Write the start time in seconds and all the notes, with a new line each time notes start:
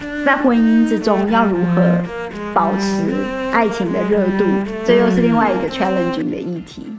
0.00 D4
0.52 D#4
1.01 A3
1.30 G3
1.54 F3
2.05 A#3
2.33 G#3
2.58 G3
3.10 C4
3.62 A#3
3.86 G#3
4.14 G3
4.66 A3
5.19 A#3
5.68 C4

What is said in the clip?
在婚姻之中要如何。保持爱情的热度，这又是另外一个 challenging 的议题。